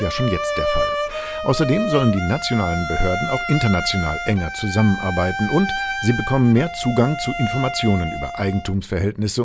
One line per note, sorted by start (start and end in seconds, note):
0.00 1.09 D5
1.11 2.16 D#5
2.16 4.34 F5
4.35 6.54 G5
6.55 8.73 F5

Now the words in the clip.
ja schon jetzt der Fall. Außerdem sollen die nationalen Behörden auch international enger zusammenarbeiten und sie bekommen mehr Zugang zu Informationen über Eigentumsverhältnisse